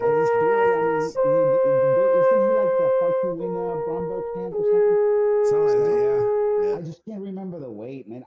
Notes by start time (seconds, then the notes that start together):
0.00 A#4
1.15 C5
3.39 A#4
4.52 G#4